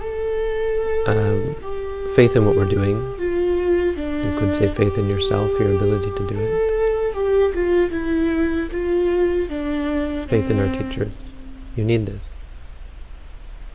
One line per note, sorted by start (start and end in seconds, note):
0.00 1.58 A4
1.61 3.18 G4
3.18 3.96 F4
3.96 4.75 D4
4.75 6.33 G4
6.35 7.13 A4
7.13 7.53 G4
7.53 7.90 F4
7.90 8.69 E4
8.71 9.48 F4
9.48 10.27 D4
10.27 11.06 C4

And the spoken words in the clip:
um, faith in what we're doing. You could say faith in yourself, your ability to do it. Faith in our teachers. You need this.